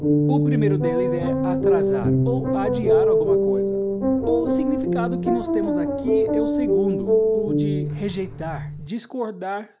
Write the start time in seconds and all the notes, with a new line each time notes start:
0.00 D3
0.80 B3
1.21 C4
1.61 G3
2.02 C3
2.43 C4
2.62 B3
2.84 A3
3.24 G3
4.01 C4
4.23 A#3
4.45 C4
4.84 F3
5.26 F4
5.45 E4
5.65 D4
5.85 C#4
6.06 A3
6.27 D4
6.66 G3
7.06 A3
7.46 D3